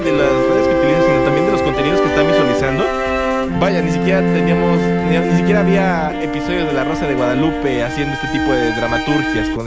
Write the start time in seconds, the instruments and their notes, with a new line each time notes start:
0.00 cello C3, viola E4, violin G4 C5
1.73 cello B3, viola D4, violin D5
2.63 viola C4, cello C4, violin E5
3.47 cello F3, violin A4 F5
6.11 cello A#3, viola D4, violin A#4
7.83 cello D#4, viola D#4, violin G5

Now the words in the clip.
de las redes que utilizan, sino también de los contenidos que están visualizando. Vaya, ni siquiera tendríamos, ni, ni siquiera había episodios de La Rosa de Guadalupe haciendo este tipo de dramaturgias con